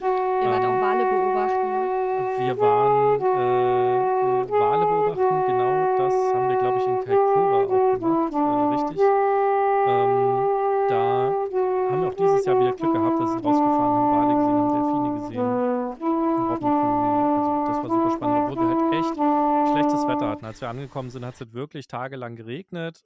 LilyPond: \new Staff \with { instrumentName = "saxophone" } { \time 4/4 \tempo 4 = 94 fis'1 | gis'4 fis'2 gis'4 | fis'2. g'4 | fis'8 e'8 d'4 g'2~ |
g'2 fis'4 g'8 fis'8 | e'4 d'2. | b4 e'4 d'2 | e'8 d'8 e'4 d'2 | }